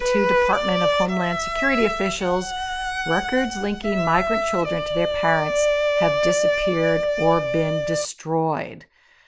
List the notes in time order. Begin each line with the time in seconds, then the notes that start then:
0.00 B4
0.53 D5
1.08 E5
2.20 F#5
3.83 E5
4.64 D5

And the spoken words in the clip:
two Department of Homeland Security officials, records linking migrant children to their parents have disappeared or been destroyed.